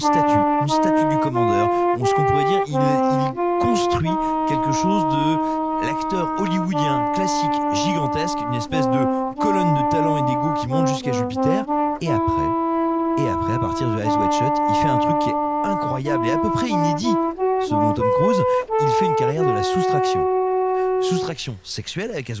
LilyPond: \new Staff \with { instrumentName = "saxophone" } { \time 4/4 \tempo 4 = 90 d'4 dis'4 f'4 g'4 | c'4 f'4 dis'2~ | dis'2 d'2~ | d'4 c'4 d'2 |
c'8 b8 c'8 d'8 e'2~ | e'4 d'2. | e'4 d'8 e'8 fis'8 d'8 b'4 | a'4 fis'2. | }